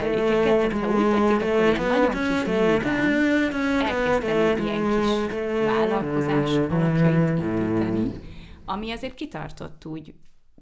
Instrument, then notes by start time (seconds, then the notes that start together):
cello
0.00 A3
0.72 G#3
1.40 A3
1.76 B3
2.13 C#4
2.46 A3
2.83 D4
3.51 C#4
3.88 B3
4.22 A3
4.59 G#3
5.30 A3
6.01 D3
6.70 E3
7.40 A2